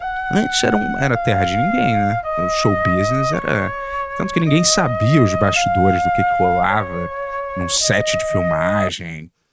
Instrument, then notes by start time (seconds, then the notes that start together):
flute
0.00 F#5
1.13 F5
2.23 D#5
3.33 C#5
4.44 D#5
5.55 F5
6.67 C#5
7.80 D#5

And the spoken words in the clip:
Antes era, um, era terra de ninguém, né? O show business era... Tanto que ninguém sabia os bastidores do que, que rolava num set de filmagem,